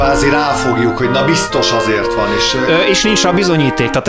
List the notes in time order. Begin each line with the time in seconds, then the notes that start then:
0.00 A#3 D4 F4 A#4
0.49 A3 C4 F5
0.98 G3 G4 A#4 D#5
1.47 A3 F4 C5
2.00 A#3 A#4 C#5
2.47 C4 D#4 C5
2.79 G#4
3.01 C#4 F4 A#4
3.28 G4
3.39 F4
3.49 D#4 G4
3.77 C#4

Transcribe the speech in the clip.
kvázi ráfogjuk, hogy na biztos azért van. És, Ö, és nincs a bizonyíték. Tehát